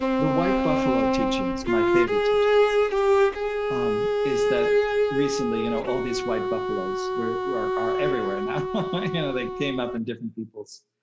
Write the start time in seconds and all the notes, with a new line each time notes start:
0.00 C4
1.66 F4
2.07 G#4
2.91 G4
3.34 G#4
5.84 F#4